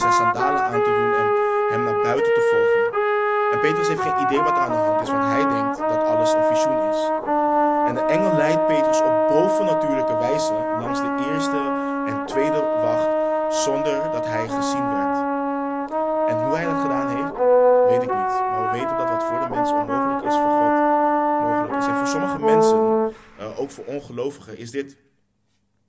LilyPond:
\new Staff \with { instrumentName = "trombone" } { \time 4/4 \tempo 4 = 83 f'8 fis'8 gis'2 ais'4 | gis'4. fis'8 f'8 dis'8 cis'4 | dis'2 d'4 dis'4~ | dis'2. cis'4~ |
cis'4 dis'2. | cis'2 dis'4 cis'4 | b4 fis'4 e'4 d'8 cis'8 | d'2 cis'4 a4 | }